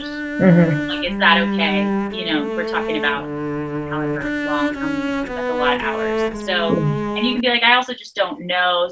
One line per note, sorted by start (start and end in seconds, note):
0.00 1.05 D4
1.07 2.11 G3
2.11 3.16 A3
3.16 4.21 D3
4.22 4.74 D4
4.74 5.26 C#4
5.27 5.79 B3
5.80 6.32 A3
6.32 7.37 G#3